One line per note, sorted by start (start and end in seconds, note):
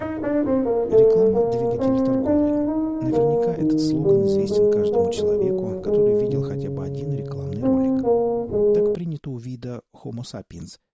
0.00 0.20 D#4
0.23 0.45 D4
0.45 0.65 C4
0.65 0.87 A#3
0.91 1.33 A3
1.33 1.78 A#3
1.78 2.23 C4
2.25 2.67 D4
2.67 3.12 D#4
3.12 3.57 A#3
3.57 4.01 D#3
4.03 4.48 G3
4.49 4.92 G#3
4.92 5.15 A#3
5.16 5.38 G#3
5.38 5.83 F#3
5.85 6.28 G#3
6.28 7.62 C#3
7.62 8.03 C4
8.03 8.48 A#3
8.51 8.95 G#3